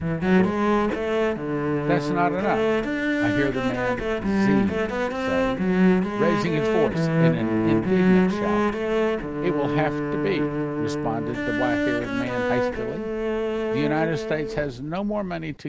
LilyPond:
\new Staff \with { instrumentName = "cello" } { \time 4/4 \tempo 4 = 132 e8 fis8 gis4 a4 d4~ | d4~ d16 a4 d'4. c'16~ | c'16 b8 a8 g4 a8 b8 c'8.~ | c'16 fis4 gis4 a4 e8.~ |
e16 a,4 fis4 gis4 a8.~ | a16 d2.~ d8.~ | d4 d'4. cis'8 b4 | a1 | }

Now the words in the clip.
I will. That's not enough, I hear the man Z say, raising his voice in an indignant shout. It will have to be, responded the white haired man hastily. The United States has no more money to